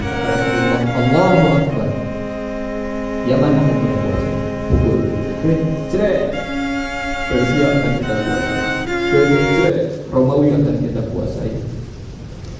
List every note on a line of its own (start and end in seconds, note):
0.00 0.39 A#3
0.00 1.67 C#4
0.00 0.83 A#4
0.00 0.85 F#5
0.39 0.81 C4
0.83 1.68 C#4
0.83 9.28 G#4
0.83 1.70 F5
1.67 6.32 G#3
1.67 6.32 C4
1.67 6.32 D#5
6.32 8.01 C#4
6.32 8.02 C#4
6.32 8.01 F5
8.02 8.86 C4
8.02 8.87 D#4
8.02 8.86 F#5
8.86 9.70 C#4
8.86 9.29 F4
8.86 9.70 F5
9.28 9.70 F#4
9.28 9.70 A#4